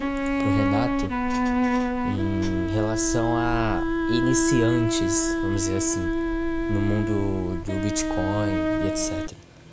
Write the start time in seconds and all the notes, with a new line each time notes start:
0.00 C#4
1.09 B3
2.17 E4
7.68 D#4